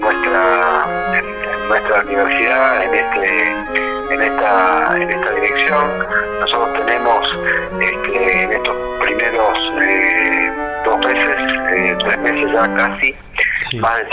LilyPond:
<<
  \new Staff \with { instrumentName = "flute" } { \time 4/4 \tempo 4 = 148 cis''4. dis''8 f''4 dis''4~ | dis''4 f''2 g''4 | gis''2 f''4 fis''4 | gis''4 fis''8 f''8 dis''2 |
f''2 cis''2 | fis''4 dis''2 g''4~ | g''2 fis''4 d''4 | e''4 d''4 c''4 b'4 | }
  \new Staff \with { instrumentName = "oboe" } { \time 4/4 gis'4 ais'8 c''8 cis''4 c''4~ | c''4 cis''2. | c''4 dis''4 cis''2~ | cis''8 c''8 cis''2 c''4 |
cis''2~ cis''8 b'8 ais'8 b'8 | cis''4 b'2.~ | b'4 a'2 g'4~ | g'4 a'4 g'8 fis'8 g'4 | }
  \new Staff \with { instrumentName = "clarinet" } { \time 4/4 f'4. fis'8 gis'2~ | gis'2. ais'4 | dis'4 gis'2 cis'8 dis'8 | f'8 fis'8 gis'4 ais'4 gis'4~ |
gis'2. fis'4~ | fis'2. e'4~ | e'2 d'2 | c'4. a8 d'2 | }
  \new Staff \with { instrumentName = "bassoon" } { \time 4/4 cis'8 c'8 ais4 f8 fis8 gis4~ | gis4 cis'4 c'4 ais4 | gis4 c'4 cis'4 ais4 | f4 dis8 cis8 fis4 gis4 |
cis2 f4 fis8 gis8 | ais8 fis8 b2 e'4 | d'4 cis'4 d'4 b4 | c'4 fis4 d4 g4 | }
>>